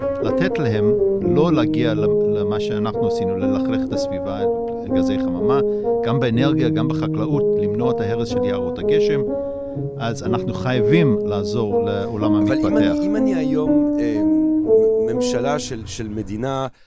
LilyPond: \new Staff \with { instrumentName = "tuba" } { \time 4/4 \tempo 4 = 123 cis'8 c'8 ais8 gis8 g8 f8 dis4 | gis2 ais4 c'4 | cis'4 ais4 c'4 gis4 | ais4 dis2 gis4 |
ais4 b4 gis4 cis'4 | cis4 fis4 gis2 | ais4 dis'4 d'4 c'4 | d'4 dis'4 a4 b4 | }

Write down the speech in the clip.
לתת להם לא להגיע למה שאנחנו עשינו, ללכלך את הסביבה, גזי חממה, גם באנרגיה, גם בחקלאות, למנוע את ההרס של יערות הגשם. אז אנחנו חייבים לעזור לעולם אבל המתפתח. אבל אם, אם אני היום אה, ממשלה של, של מדינה